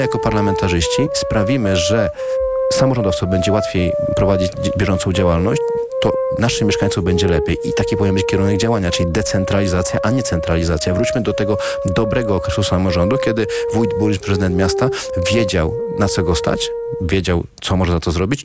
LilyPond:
\new Staff \with { instrumentName = "horn" } { \time 4/4 \tempo 4 = 112 a'4. b'8 cis''4 d''4 | c''4. d''8 e''4 d''4~ | d''8 cis''8 d''8 c''8 ais'4 c''4 | ais'4 gis'4 ais'2~ |
ais'8 c''8 cis''2. | dis''4 cis''2. | c''4 ais'4. gis'8 g'4 | c''4 ais'2. | }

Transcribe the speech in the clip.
jako parlamentarzyści sprawimy, że samorządowcom będzie łatwiej prowadzić bieżącą działalność, to naszym mieszkańcom będzie lepiej. I taki powinien być kierunek działania, czyli decentralizacja, a nie centralizacja. Wróćmy do tego dobrego okresu samorządu, kiedy wójt, burmistrz, prezydent miasta wiedział, na co go stać, wiedział, co może za to zrobić